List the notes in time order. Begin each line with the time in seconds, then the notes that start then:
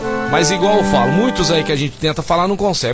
0.00 A3 C4 A4 F#5
0.30 D4
0.59 G3 B4 G5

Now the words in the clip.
Mas igual eu falo, muitos aí que a gente tenta falar não consegue.